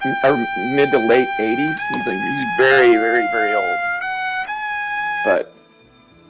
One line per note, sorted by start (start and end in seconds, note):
0.00 1.77 G5
1.77 2.67 G#5
2.69 4.01 F5
4.01 4.45 F#5
4.47 5.36 G#5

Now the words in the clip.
or mid to late 80s. He's like he's very very very old. But